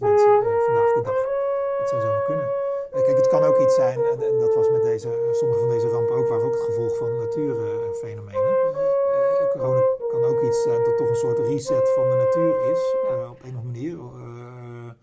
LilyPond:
\new Staff \with { instrumentName = "horn" } { \time 4/4 \tempo 4 = 144 gis'4 ais'4. c''8 cis''4~ | cis''2. c''4~ | c''4. ais'8 a'2 | ais'1~ |
ais'1 | c''4 cis''2 c''4 | ais'1 | c''1 | }